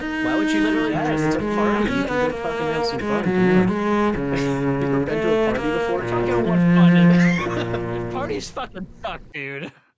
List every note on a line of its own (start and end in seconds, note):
0.00 0.92 D#4
0.93 1.39 D#3
1.40 1.86 G#3
1.88 2.08 C#4
2.08 2.30 B3
2.30 2.99 A#3
3.00 3.23 G#3
3.24 3.68 F#3
3.68 4.14 G#3
4.15 5.08 C#3
5.09 5.55 A3
5.56 5.99 A#3
5.99 6.45 A#2
6.45 7.37 F3
7.38 8.31 A#2